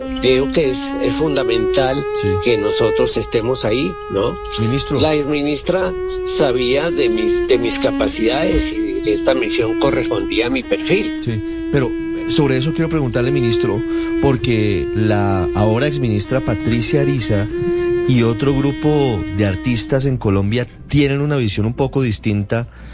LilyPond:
\new Staff \with { instrumentName = "viola" } { \time 4/4 \tempo 4 = 96 c'4 cis'4 fis'4 gis'4 | a'4 gis'2.~ | gis'4 fis'2 f'4 | cis'4 dis'4 e'2~ |
e'4 dis'4 e'2~ | e'4 f'4 e'4 f'4~ | f'2 dis'4 f'8 dis'8 | f'4 dis'2. | }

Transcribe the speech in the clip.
creo que es, es fundamental que nosotros estemos ahí, ¿no? Ministro. La ministra sabía de mis, de mis capacidades y que esta misión correspondía a mi perfil. Sí, pero sobre eso quiero preguntarle, ministro, porque la ahora exministra Patricia Ariza y otro grupo de artistas en Colombia tienen una visión un poco distinta